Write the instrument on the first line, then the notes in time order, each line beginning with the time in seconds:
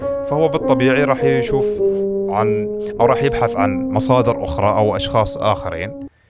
tuba
0.00 C#4
0.61 C4
1.18 A#3
1.46 G#3
1.77 G3
2.36 G#3
2.99 A#3
3.56 C4
4.16 C#4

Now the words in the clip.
فهو بالطبيعي راح يشوف عن أو راح يبحث عن مصادر أخرى أو أشخاص آخرين